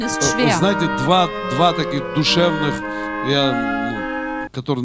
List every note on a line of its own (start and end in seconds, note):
0.00 0.56 D#4
0.00 1.11 D#4
0.00 0.55 G4
0.00 0.55 A#4
0.55 1.13 G3
0.55 1.09 A#4
0.55 1.67 D#5
1.09 1.41 G#3
1.09 2.23 G#4
1.09 1.94 C5
1.42 1.66 F#3
1.66 2.22 F3
1.66 2.79 C#5
1.98 2.24 B4
2.24 2.81 G3
2.24 3.36 D#4
2.24 2.80 A#4
2.80 3.34 G#3
2.80 4.47 G#4
2.80 3.35 C5
3.34 3.90 C#4
3.34 3.91 C#4
3.34 3.91 F5
3.91 4.47 C4
3.91 4.47 D#4
3.91 4.47 G#5